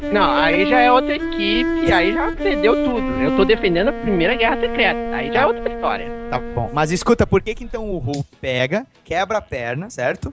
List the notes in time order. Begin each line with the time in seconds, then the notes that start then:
0.00 D4
1.18 E4
2.38 D4
2.94 C4
3.51 A#3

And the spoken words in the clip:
Não, aí já é outra equipe, aí já fedeu tudo. Eu tô defendendo a primeira guerra secreta. Aí já é outra história. Tá bom. Mas escuta, por que que então o Hulk pega, quebra a perna, certo?